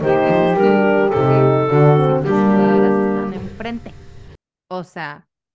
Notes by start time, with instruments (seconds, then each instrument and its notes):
0.00 double bass D#3, horn D#4, saxophone G4, clarinet C5
0.27 double bass F3
0.53 double bass G3, horn D4, clarinet A#4
1.09 double bass C3, horn D#4, clarinet A4
1.67 double bass D3, horn D4, saxophone F#4
1.96 horn C4
2.23 double bass G3, horn A#3, saxophone D4, clarinet G4